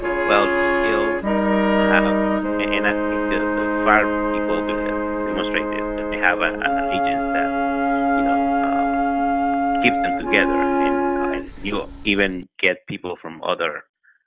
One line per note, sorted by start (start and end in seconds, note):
0.00 1.21 C#3
0.00 1.20 F4
0.00 1.22 G#4
0.00 1.20 C#5
1.21 2.41 G3
1.21 6.62 D#4
1.21 2.42 A#4
1.21 2.42 D#5
2.42 6.62 G#3
2.42 11.42 G#4
2.42 6.61 C5
6.61 10.23 C#3
6.61 10.23 C#4
6.61 10.21 F5
10.22 11.43 C#4
10.22 11.43 F4
10.22 11.42 G#5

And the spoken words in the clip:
Well, you still have, and I think the the fire people demonstrate this that they have a, an allegiance that you know um, keeps them together, and, and you even get people from other